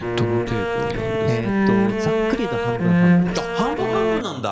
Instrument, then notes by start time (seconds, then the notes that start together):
cello
0.01 A#2
0.47 A#3
0.96 A3
1.44 G3
1.89 A3
2.35 A#3
2.79 F3
3.31 A#3
3.77 A3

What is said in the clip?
どの程度なんですか、えっ、と、ざっくり言うと半分半分です。あ、。半分半分なんだ。